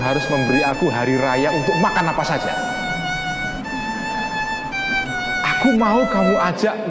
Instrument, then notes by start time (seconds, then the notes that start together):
violin
0.00 G#5
0.73 A5
2.19 F#5
3.63 A5
4.71 G5
5.05 F#5
5.79 E5